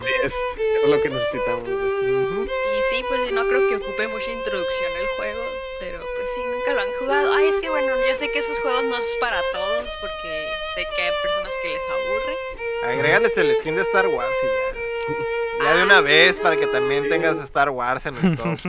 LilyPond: \new Staff \with { instrumentName = "violin" } { \time 4/4 \tempo 4 = 110 c''8 b'8 a'4 d''8 b'8 g'4~ | g'8 c''4 b'8 g'4 c''4~ | c''2. b'4~ | b'4 g'4 c''4 ais'4~ |
ais'4 c''8 d''8 dis''2 | d''4 c''2 ais'4~ | ais'8 a'8 ais'4 c''4 ais'4~ | ais'4 gis'8 g'8 gis'2 | }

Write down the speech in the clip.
Así es, eso es lo que necesitamos. y sí, pues no creo que ocupe mucha introducción el juego. Pero pues sí, nunca lo han jugado. Ay, es que bueno, yo sé que esos juegos no es para todos. Porque sé que hay personas que les aburre. Agrégales el skin de Star Wars y ya. Ya de Ah, una vez para que también Sí. tengas Star Wars en el top.